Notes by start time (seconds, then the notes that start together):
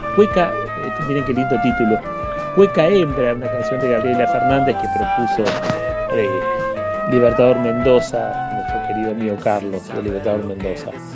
0.01 D5
0.66 D#5
1.34 F5
2.02 D5
3.40 D#5
4.04 F5
4.72 G5
5.41 D#5
6.08 C5
6.74 D#5
7.40 E5
8.10 F#5